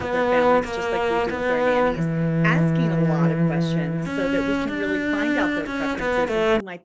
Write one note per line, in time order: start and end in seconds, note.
0.00 0.63 B3
0.64 1.28 A#3
1.29 1.94 B3
1.95 4.05 E3
4.05 4.68 C#4
4.68 5.65 D4
5.66 5.98 C#4
5.98 6.28 B3
6.28 6.60 A3